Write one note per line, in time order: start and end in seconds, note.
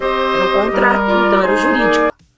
0.00 0.69 C4
0.00 1.03 G4
0.00 0.71 C5
0.00 1.04 D#5
0.71 1.41 G3
0.71 1.42 A#4
1.06 1.42 F4
1.06 1.41 D5
1.41 1.76 G#3
1.41 2.10 D#4
1.41 2.10 G#4
1.41 1.77 C5
1.77 2.10 A#3
1.77 2.10 D5